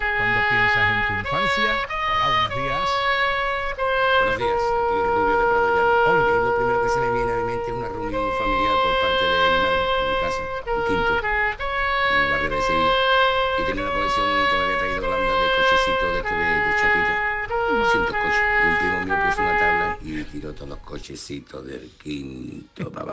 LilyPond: \new Staff \with { instrumentName = "oboe" } { \time 4/4 \tempo 4 = 96 gis'2 cis''4 dis''4 | cis''2 c''4 ais'4~ | ais'1~ | ais'4 c''2.~ |
c''4 ais'4 gis'8 cis''4. | c''2 cis''2 | c''2 gis'2 | ais'4 gis'4. g'8 gis'4 | }